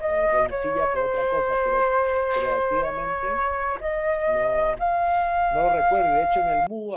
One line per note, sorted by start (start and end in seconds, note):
0.00 0.48 D#5
0.50 0.95 C#5
0.95 2.83 C5
2.83 3.78 C#5
3.80 4.75 D#5
4.79 6.67 F5